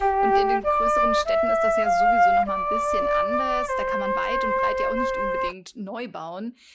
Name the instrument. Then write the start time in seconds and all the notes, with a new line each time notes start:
flute
0.00 G4
0.63 D5
1.25 E5
1.84 F5
2.46 D5
3.67 C5